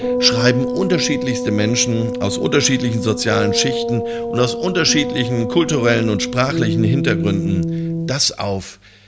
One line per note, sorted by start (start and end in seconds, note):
0.00 3.24 B3
3.25 4.86 A#3
4.86 6.48 B3
6.48 8.10 E3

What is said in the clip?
schreiben unterschiedlichste Menschen aus unterschiedlichen sozialen Schichten und aus unterschiedlichen kulturellen und sprachlichen Hintergründen das auf,